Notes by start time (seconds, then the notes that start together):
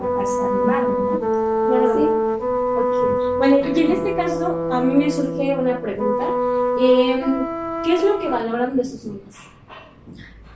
0.00 B3
1.19 A3
2.38 B3
3.59 E3
5.97 B3
7.20 E4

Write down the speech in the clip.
hacia mi madre, ¿no? Claro. Sí. Ok. Bueno, y en este caso a mí me surge una pregunta. Em, ¿Qué es lo que valoran de sus mamás?